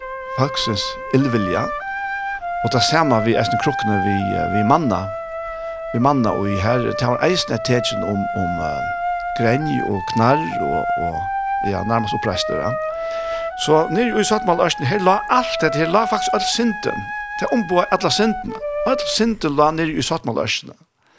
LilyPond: \new Staff \with { instrumentName = "flute" } { \time 4/4 \tempo 4 = 100 c''2 d''4 g''4 | f''4 e''8 f''8 g''4 f''4 | e''2 d''2~ | d''8 e''4 f''2~ f''8 |
g''8 a''4 f''4 g''4 gis''8~ | gis''8 dis''4 e''4 fis''4.~ | fis''8 gis''4 e''4 fis''4 gis''8~ | gis''2 fis''8. a'16 d''4 | }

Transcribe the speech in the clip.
folksens illvilja, og det man vi eisne krukkene vi, vi manna, vi manna og i her, det var eisne tetjen om, om uh, grenj og knarr og, og ja, nærmest oppreister, Ja. Så nere i Sattmal Ørsten, her la alt det, her la faktisk all synden. til å omboa alle syndene. All synden la nere i Sattmal Ørsten.